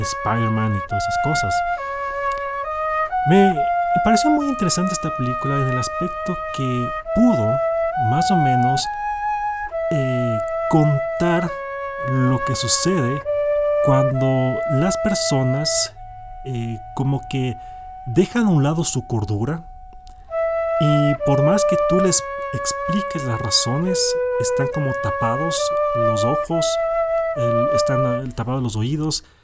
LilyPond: \new Staff \with { instrumentName = "flute" } { \time 4/4 \tempo 4 = 68 cis''4 f''4 cis''4 dis''8 fis''8 | f''4 dis''2. | e''4 fis''4 gis''4 e''4~ | e''4 cis''2 d''4 |
e''2 fis''2~ | fis''2. e''4 | d''4 cis''2 b'4 | cis''4 d''4 e''4 d''4 | }